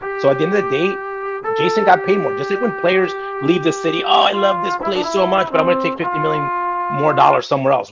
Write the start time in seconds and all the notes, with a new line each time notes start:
0.01 G4
1.43 A4
1.91 G4
4.32 F4
4.82 E4
4.94 D4
5.02 E4
5.50 C4
6.02 F4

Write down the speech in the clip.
So at the end of the day, Jason got paid more. Just like when players leave the city, oh, I love this place so much, but I'm going to take 50 million more dollars somewhere else.